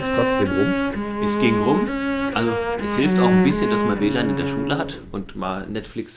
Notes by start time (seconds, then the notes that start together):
0.00 C4
0.46 C#4
0.94 G#3
1.86 C#4
2.32 A#3
2.80 G#3
3.03 F#3
3.50 G#3
3.98 C#3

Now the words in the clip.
es trotzdem rum? es ging rum. Also, es hilft auch ein bisschen, dass man WLAN in der Schule hat und mal Netflix